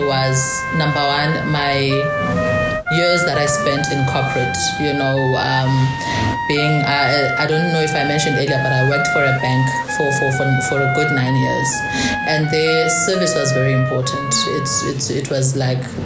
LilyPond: \new Staff \with { instrumentName = "trumpet" } { \time 4/4 \tempo 4 = 128 c''1 | d''4 dis''4 f''4 d''4 | g''2. a''4 | ais''2 f''2 |
g''2 gis''4 f''4 | ais''4 gis''4 fis''4 f''4 | ais''4 gis''4. fis''8 f''4 | dis''2 cis''2 | }